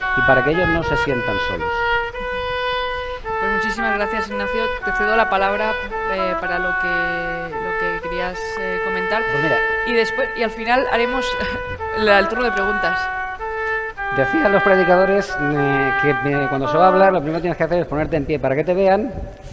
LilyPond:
\new Staff \with { instrumentName = "oboe" } { \time 4/4 \tempo 4 = 112 fis'4 gis'8 ais'8 b'4 ais'4 | b'2 a'4 g'8 a'8 | b'4 fis'4 b'4 a'8 e'8 | fis'2 a'4 b'8 a'8~ |
a'1 | b'2 a'8 e'8 fis'4~ | fis'4 a'4 g'2~ | g'8 fis'8 g'4. fis'8 d'4 | }